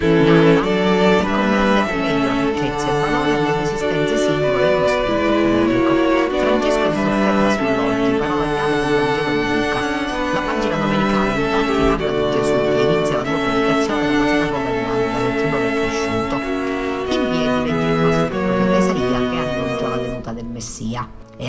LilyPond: <<
  \new Staff \with { instrumentName = "violin" } { \time 4/4 \tempo 4 = 95 a'4 d''4 e''2 | fis''2 d''2~ | d''4 cis''4 d''4 e''4~ | e''4 fis''2.~ |
fis''4 e''2 d''4~ | d''4 e''4 fis''4 e''4~ | e''2. dis''4 | e''4 cis''4 dis''2 | }
  \new Staff \with { instrumentName = "violin" } { \time 4/4 e'4 a'4 b'4 a'4~ | a'2. b'4~ | b'4 fis'2 b'4 | a'1 |
b'2 a'8 g'8 fis'4~ | fis'4 a'2.~ | a'2 fis'2 | gis'4 fis'2. | }
  \new Staff \with { instrumentName = "viola" } { \time 4/4 cis'4 d'2 cis'4 | d'2 fis'2 | e'2 d'2 | cis'4 d'2.~ |
d'2 cis'4 a4~ | a4 cis'4 d'4 cis'4~ | cis'2. b4~ | b4 ais4 b4 ais4 | }
  \new Staff \with { instrumentName = "cello" } { \time 4/4 e4 fis4 g4 a4 | d2 d'4 b4 | gis4 ais4 b8 a8 g4 | a4 d2 d'8 cis'8 |
b8 a8 g4 a4 d4~ | d4 a4 d'4 a4~ | a2 ais4 b4 | e4 fis4 b,2 | }
>>